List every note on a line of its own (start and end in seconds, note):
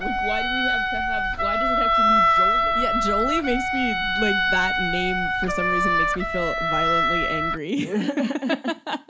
0.00 1.38 F#5
1.38 3.43 E5
3.43 5.47 F#5
5.47 6.16 D5
6.19 7.57 E5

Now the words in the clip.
Like why do we have to have why does it have to be Joley? yeah, Joley makes me like that name for some reason makes me feel violently angry.